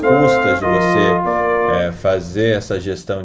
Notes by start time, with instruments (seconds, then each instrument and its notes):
0.00 tuba A3, trombone C4, horn C5, trumpet F5
0.60 tuba F3, trombone F4, horn A#4, trumpet D#5
0.92 horn A4
1.24 tuba A#3, horn A#4, trumpet D5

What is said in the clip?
custas de você é, fazer essa gestão